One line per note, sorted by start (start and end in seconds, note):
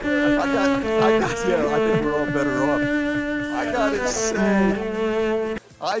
0.03 0.41 D4
0.41 0.81 C#4
0.81 1.22 A3
1.23 1.63 A#3
1.63 2.03 A3
2.03 3.75 D4
3.75 3.95 C#4
3.96 4.14 B3
4.14 4.34 A3
4.36 4.75 G3
4.75 5.56 A3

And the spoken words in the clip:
want to let I got, I got, yeah. I think we're all better off. I gotta say, I